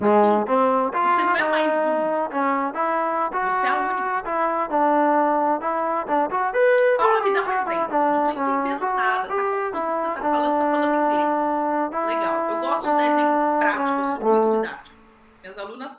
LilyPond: \new Staff \with { instrumentName = "trombone" } { \time 4/4 \tempo 4 = 131 gis4 c'4 f'4 dis'4~ | dis'4 cis'4 e'4~ e'16 fis'8.~ | fis'4~ fis'16 e'4 d'4.~ d'16~ | d'16 e'4 d'8 fis'8 b'4 a'8 g'16~ |
g'16 fis'8 e'8 d'4 cis'4 fis'8.~ | fis'16 g'4 e'4 d'4.~ d'16~ | d'2 e'2 | d'2 cis'4 a4 | }